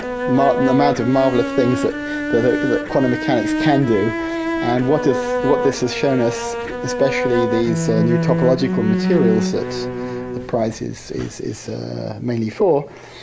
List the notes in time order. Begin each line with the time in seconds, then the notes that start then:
0.00 B3
0.97 C#4
1.90 D4
2.89 D#4
3.82 E4
4.80 B3
5.72 A#3
6.69 B3
7.65 E3
8.58 F#3
9.52 B2